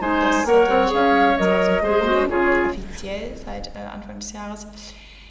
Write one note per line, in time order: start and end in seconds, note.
0.00 0.44 G#3
0.00 0.44 D#4
0.00 0.46 C5
0.00 0.46 G#5
0.44 0.67 A#3
0.44 0.87 A#4
0.44 1.83 C#5
0.44 0.91 F#5
0.69 0.92 C4
0.87 1.32 G#4
0.87 1.37 F5
0.93 1.39 C#4
1.37 1.81 F#3
1.37 1.82 A#4
1.37 2.28 D#5
1.81 2.27 G#3
1.81 2.04 G#4
1.81 2.28 C5
2.04 2.27 F#4
2.28 2.75 C#3
2.28 2.74 F4
2.28 2.75 G#4
2.28 2.73 C#5